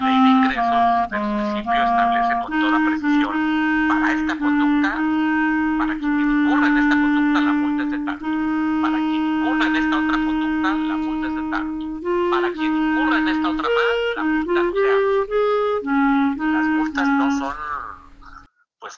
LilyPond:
\new Staff \with { instrumentName = "clarinet" } { \time 4/4 \tempo 4 = 110 c'4 ais4 gis4 ais4~ | ais8 dis'4 d'8 dis'2 | d'4 dis'2 d'4~ | d'2. dis'4~ |
dis'1~ | dis'2 f'4 dis'4~ | dis'4 ais'4 dis'8 f'8 g'4 | gis'4 cis'4 dis'4 cis'4 | }